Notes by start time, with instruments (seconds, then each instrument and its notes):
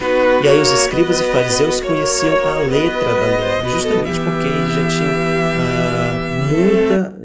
0.00 cello B3, viola D#4, violin F#4 B4
0.43 cello A#3, viola F#4, violin C#5
0.89 cello B3, violin B4 D#5
1.82 cello A#3, violin C#5
2.69 cello B3, violin B4 D#5
3.40 violin C5
3.60 cello B2, viola B3, violin B4
3.83 violin A4
4.04 cello E3, violin G4 E5
6.51 cello A3, viola C4, violin A4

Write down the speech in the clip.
E aí os escribas e fariseus conheciam a letra da lei, justamente porque eles já tinham uh, muita,